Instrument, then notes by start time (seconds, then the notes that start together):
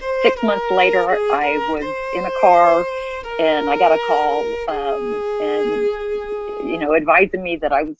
violin
0.00 C5
0.36 A#4
1.09 G#4
1.41 A#4
1.80 C5
3.23 A#4
4.69 G#4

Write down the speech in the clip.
six months later, I was in a car and I got a call um, and, you know, advising me that I was